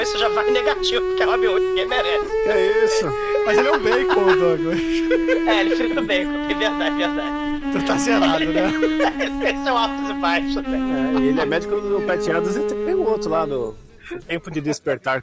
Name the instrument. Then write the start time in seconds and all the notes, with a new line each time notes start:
viola
0.00 G#4
0.75 F#4
1.88 G#4
2.29 A4
3.04 G#4
3.79 F#4
4.57 E4
6.09 D4
7.61 C#4
8.34 D#4
9.12 C#4
10.63 C4
11.38 G#3